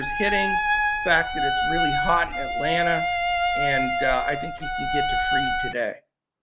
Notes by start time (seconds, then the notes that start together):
0.00 G#5
1.11 F#5
2.32 F5
4.60 F#5